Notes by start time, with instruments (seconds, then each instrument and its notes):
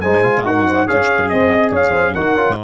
0.00 tuba G#3, trombone D#4, horn C5, trumpet G#5
0.23 trombone F4
0.44 tuba D#4, trombone F#4, horn A#4, trumpet F#5
0.66 horn C5
0.87 tuba C#4, trombone G#4, horn C#5, trumpet F5
1.29 tuba C4, horn C5, trumpet D#5
1.52 horn D#5
1.72 tuba C#4, horn C#5, trumpet F5
1.90 horn C5
2.14 tuba D#4, trombone F#4, horn A#4, trumpet F#5
2.34 tuba C#4, trombone F4